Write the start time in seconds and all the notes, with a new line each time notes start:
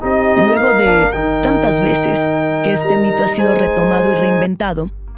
0.00 C4 D#4 G4 D#5
0.55 A#3 A#4 F5
0.84 D4
1.11 D#3 D#4 G5
2.80 G3 A#5
3.36 G#3 C5 G#5